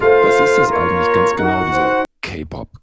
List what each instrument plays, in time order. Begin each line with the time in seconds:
0.00 tuba A3, trombone F4, horn C5, trumpet F5
0.66 tuba A#3, horn A#4, trumpet C#5
1.37 tuba D#4, trombone F#4, trumpet F#5
1.72 horn C5